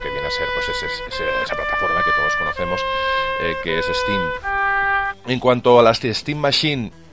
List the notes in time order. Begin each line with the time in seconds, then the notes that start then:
0.00 B4
1.10 C5
1.49 D5
2.55 C5
3.67 B4
4.42 G4